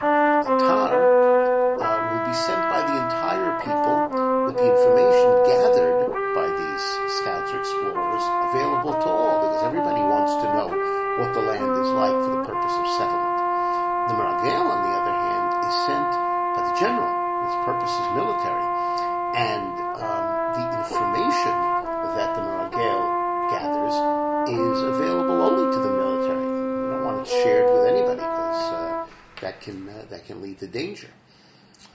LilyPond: \new Staff \with { instrumentName = "trombone" } { \time 4/4 \tempo 4 = 66 d'8 c'8 b4 e'2 | d'8 c'8 b4.~ b16 g'4~ g'16~ | g'8. f'4 dis'4 d'4 g'16~ | g'8. c'4 f'2~ f'16~ |
f'1~ | f'2 e'4 f'4 | e'4 f'4 d'4 c'4~ | c'2 b4 e'4 | }